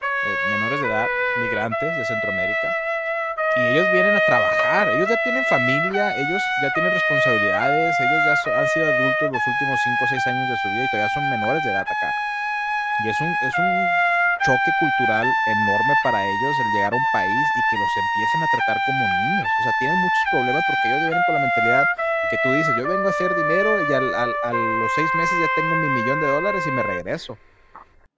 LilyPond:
\new Staff \with { instrumentName = "trumpet" } { \time 4/4 \tempo 4 = 71 cis''4 b'4 e''2 | dis''2 e''4 fis''4 | dis''4 f''4 dis''4 gis''4 | g''2 gis''2 |
f''4 g''4 a''4 ais''4 | a''4 ais''4 g''4 a''4 | g''4 f''4 e''4 d''4~ | d''4 c''2. | }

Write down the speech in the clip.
eh, menores de edad, migrantes de Centroamérica, y ellos vienen a trabajar, ellos ya tienen familia, ellos ya tienen responsabilidades, ellos ya han sido adultos los últimos 5 o 6 años de su vida y todavía son menores de edad acá. Y es un, es un choque cultural enorme para ellos el llegar a un país y que los empiecen a tratar como niños. O sea, tienen muchos problemas porque ellos vienen con la mentalidad que tú dices, yo vengo a hacer dinero y al, a los seis meses ya tengo mi millón de dólares y me regreso.